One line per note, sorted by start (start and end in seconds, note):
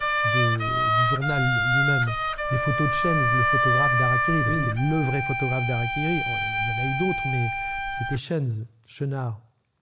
0.00 0.58 D5
0.59 1.18 D#5
1.21 2.06 F5
2.06 2.36 D#5
2.37 4.75 D5
4.76 8.17 G5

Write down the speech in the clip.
de, du journal lui-même. Des photos de Shenz, le photographe d'Harakiri, parce Oui. qu'il est le vrai photographe d'Harakiri. Euh, Il y en a eu d'autres, mais c'était Shenz, Chenard,